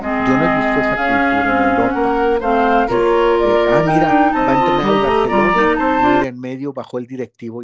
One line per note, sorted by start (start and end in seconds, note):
0.00 0.96 G#3
0.00 0.95 C4
0.00 1.94 G#4
0.00 0.96 D#5
0.95 2.39 C#4
0.95 1.45 C#4
0.95 1.89 F5
1.47 1.94 C4
1.89 2.41 A#3
1.89 2.40 A#4
1.89 2.37 F#5
2.40 2.87 A3
2.40 2.88 C4
2.40 2.87 C5
2.40 2.90 F5
2.87 3.83 A#3
2.87 3.84 F4
2.87 4.31 A#4
2.87 3.38 C#5
3.39 3.87 D5
3.84 4.07 D#4
3.84 4.58 D#4
3.84 4.32 G5
4.07 4.31 D4
4.32 4.81 C4
4.32 5.28 D#5
4.32 4.80 A5
4.58 4.82 F4
4.81 5.04 G3
4.81 5.29 G4
4.81 5.75 A#5
5.04 5.28 A3
5.28 5.53 G3
5.28 5.53 F4
5.28 5.76 D5
5.53 5.77 A#3
5.53 6.02 D#4
5.75 6.01 C4
5.75 6.24 C5
5.75 6.23 A5
6.01 6.24 D4
6.01 6.24 F4